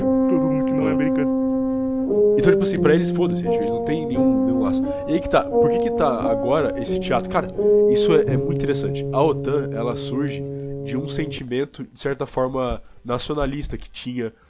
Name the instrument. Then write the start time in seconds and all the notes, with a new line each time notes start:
tuba
0.00 C4
2.08 G#3
2.42 G3
2.76 F3
3.45 A#3
4.13 C4
4.82 C#4
5.51 A#3
6.21 C#4
6.86 F#3
7.57 G#3
8.27 C#3